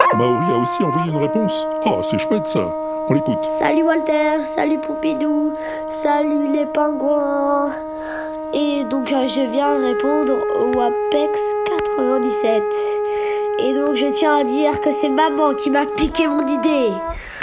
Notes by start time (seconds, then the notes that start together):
0.00 F4
1.08 D#4
9.63 G#4
16.09 E4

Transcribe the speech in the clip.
Maori a aussi envoyé une réponse Oh, c'est chouette ça On l'écoute. Salut Walter, salut Poupidou, salut les pingouins. Et donc euh, je viens répondre au Apex 97. Et donc je tiens à dire que c'est maman qui m'a piqué mon idée.